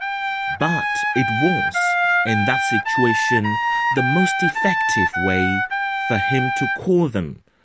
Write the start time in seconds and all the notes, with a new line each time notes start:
0.00 G5
0.59 G#5
1.14 G5
1.73 F5
2.26 G5
2.85 A5
3.43 A#5
3.96 G5
4.54 A5
5.12 F#5
5.70 G5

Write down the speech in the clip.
but it was, in that situation, the most effective way for him to call them